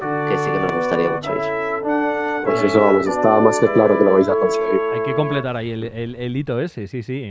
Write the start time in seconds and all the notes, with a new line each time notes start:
0.00 D3 F#4 A4 D5
0.62 B3 B4
1.22 C#4 E4 A4 E5
1.82 D4 F#5
2.44 A3 C#4 E5
2.76 G4
3.05 B3 D4 F#4 D5
3.36 A3
3.62 G#3 E4 B4
4.25 A3 A4 C#5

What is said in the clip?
que sí que nos gustaría mucho ir. Pues eso, vamos, está más que claro que lo vais a conseguir. Hay que completar ahí el, hito ese, sí, sí.